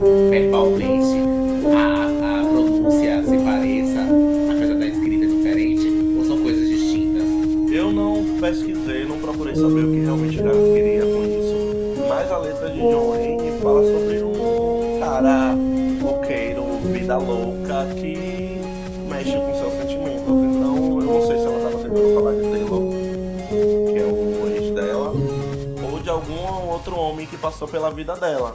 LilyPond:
\new Staff \with { instrumentName = "tuba" } { \time 4/4 \tempo 4 = 74 g4 c'4 d'4 dis'8 d'8 | c'4 d'4 dis'2~ | dis'2.~ dis'8. dis16~ | dis8. gis2 cis'4 ais16~ |
ais8. gis4 ais4 c'4 cis'16~ | cis'8. fis2. cis'16~ | cis'4 c'4 ais4 gis4 | fis4 gis2 cis4 | }